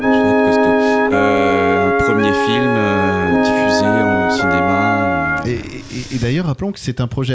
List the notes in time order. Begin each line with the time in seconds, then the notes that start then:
0.00 C4 D#4 G#4 G#5
1.09 C#4 F5
2.17 G#5
3.29 C4 D#4
3.83 F#5
4.35 C#4 F5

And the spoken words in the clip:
Ça va être costaud. Euh, un premier film euh, diffusé en cinéma. euh, Et, et- et d'ailleurs, rappelons que c'est un projet.